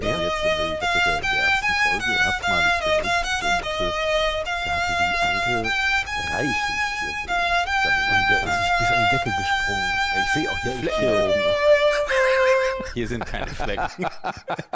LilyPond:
\new Staff \with { instrumentName = "violin" } { \time 4/4 \tempo 4 = 149 dis''2 f''4 g''4 | gis''4 fis''4 f''4 dis''8 f''8 | fis''8 f''8 dis''2 f''4~ | f''2 g''4 gis''4~ |
gis''2 f''4 g''4~ | g''4 f''2 g''4~ | g''2. dis''4 | d''2 c''2 | }